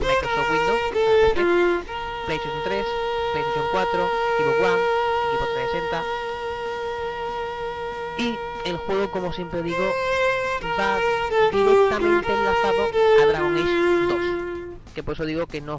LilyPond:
\new Staff \with { instrumentName = "violin" } { \time 4/4 \tempo 4 = 130 c''8 ais'4. a'4 f'4 | ais'1~ | ais'1~ | ais'1~ |
ais'1~ | ais'4 c''2 ais'4~ | ais'8 a'8 g'4 f'8 ais'4. | a'4 f'2. | }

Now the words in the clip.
Microsoft Windows para PC, PlayStation 3, PlayStation 4, Equipo One, Equipo 360. Y el juego, como siempre digo, va directamente enlazado a Dragon Age 2. Que por eso digo que no